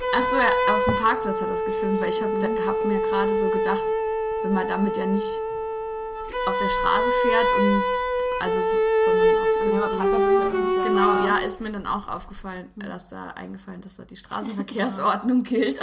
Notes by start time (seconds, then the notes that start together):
0.00 B4
1.04 A4
6.32 B4
8.43 A4
10.00 G4
10.51 F#4